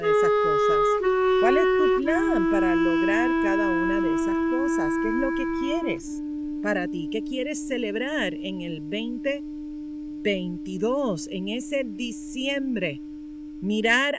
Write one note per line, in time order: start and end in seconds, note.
0.00 1.00 G#4
1.00 2.00 F#4
2.02 5.98 E4
5.98 13.98 D4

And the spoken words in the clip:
de esas cosas? ¿Cuál es tu plan para lograr cada una de esas cosas? ¿Qué es lo que quieres para ti? ¿Qué quieres celebrar en el 2022, en ese diciembre? Mirar